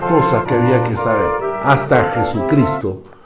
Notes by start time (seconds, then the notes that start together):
0.00 F3 F4 A4 C5
0.44 D4 F4 A#4
0.50 A#2
0.94 A#3 F4 A#4 D5
1.17 A3
1.38 G3 G4 E5
1.86 A3 C4 A4 F5
2.10 B3 D4
2.34 C4 E4 G4 E5
2.57 F4 A4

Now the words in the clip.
cosas que había que saber, hasta Jesucristo